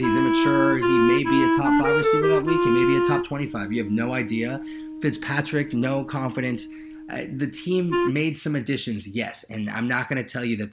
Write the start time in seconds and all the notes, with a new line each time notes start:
0.01 E4
0.79 F4
1.23 E4
1.62 D4
1.83 A#4
2.03 A4
2.21 G4
2.44 F4
3.24 D#4
7.89 F4